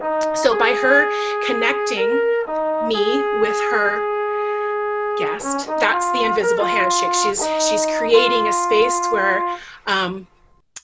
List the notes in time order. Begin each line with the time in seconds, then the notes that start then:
0.00 D#4
0.50 G#4
1.96 A#4
2.46 D#4
2.93 G#4
5.42 C#4
5.67 D#4
5.91 F4
6.42 A#4
6.60 F4
7.41 D#4
8.13 F4